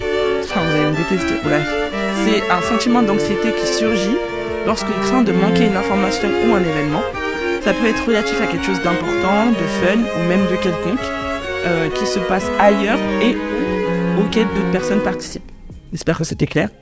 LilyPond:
<<
  \new Staff \with { instrumentName = "violin" } { \time 4/4 \tempo 4 = 126 d''4 g''4 a''8 g''8 f''4 | e''8 f''16 e''4~ e''16 d''2~ | d''2 e''4 f''4~ | f''2. g''4 |
gis''4 f''4 fis''4 f''4 | dis''2. e''4 | fis''4 dis''4 e''4 dis''8 cis''8 | b'2 ais'4 b'4 | }
  \new Staff \with { instrumentName = "violin" } { \time 4/4 a'4 d''4 e''4. d''8~ | d''4 cis''4 a'2 | ais'2. a'4 | ais'4 gis'4 cis''8 c''8 ais'4 |
c''4 gis'4 ais'8 c''8 cis''4~ | cis''4 c''2 cis''4~ | cis''4 b'2 ais'4 | gis'2 fis'2 | }
  \new Staff \with { instrumentName = "viola" } { \time 4/4 fis'4 g'4. e'8 f'8 a'8 | ais'8 e'8 a'8 g'8 f'2~ | f'2 g'4 c'4 | cis'8 dis'8 f'4 ais'8 gis'8 g'8 f'8 |
dis'4 cis'4. dis'8 f'8 cis'8 | ais'4 gis'2. | fis'2 b8 cis'8 dis'4~ | dis'4 cis'2 b4 | }
  \new Staff \with { instrumentName = "cello" } { \time 4/4 d'8 cis'8 b4 cis'4 d'4 | g4 a4 d4 d'8 c'8 | ais4 a4 g4 f4 | ais8 c'8 cis'8 c'8 ais4 dis'8 cis'8 |
c'4 cis'8 c'8 ais4 gis4 | g4 gis2 cis'4 | ais4 b8 ais8 gis4 g4 | gis8 fis8 f4 fis8 f8 dis4 | }
>>